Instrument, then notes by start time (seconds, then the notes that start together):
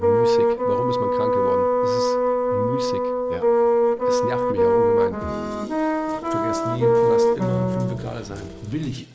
bassoon
0.00 A#3
0.56 B3
3.40 A#3
3.98 B3
4.55 A#3
5.10 G#3
5.68 D#4
6.21 E4
6.79 A#3
7.38 F#3